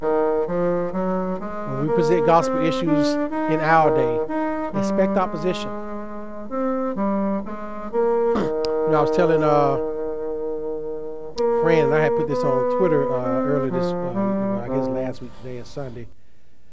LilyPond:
\new Staff \with { instrumentName = "bassoon" } { \time 4/4 \tempo 4 = 127 dis4 f4 fis4 gis4 | ais4 c'4 d'4 dis'4 | dis4 dis'4 g4 gis4~ | gis4.~ gis16 c'4 g4 gis16~ |
gis8. ais4 dis2~ dis16~ | dis1 | ais2 b2 | c'4 f4 g4 c4 | }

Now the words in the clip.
When we present gospel issues in our day, expect opposition. you know, I was telling a friend, and I had put this on Twitter uh, earlier this, uh, well, I guess last week, today is Sunday,